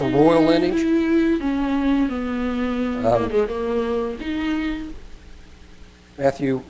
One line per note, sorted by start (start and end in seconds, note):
0.00 0.69 D#4
0.71 1.40 E4
1.40 2.08 C#4
2.08 3.12 B3
3.14 3.30 A#3
3.30 3.47 G#3
3.47 4.16 A#3
4.20 4.89 D#4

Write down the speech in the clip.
a royal lineage. Um, Matthew